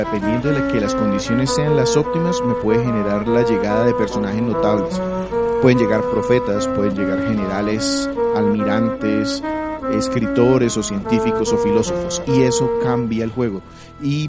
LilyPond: \new Staff \with { instrumentName = "bassoon" } { \time 4/4 \tempo 4 = 147 e'8 dis'8 cis'4 c'4 cis'8 b8 | ais4 b4. ais8 gis4 | ais4 b4 b,4 e4 | fis4 ais4 b2 |
c'4 cis'4 gis4 cis'4 | ais4 c'4 cis'4 dis'4 | c'4 cis'4 gis4 a4 | ais4 f4 ais2 | }